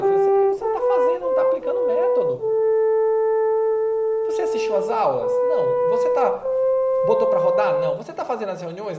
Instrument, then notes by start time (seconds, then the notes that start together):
horn
0.00 G4
0.61 A4
0.78 B4
1.21 C5
1.61 B4
2.39 A4
5.19 B4
6.42 C5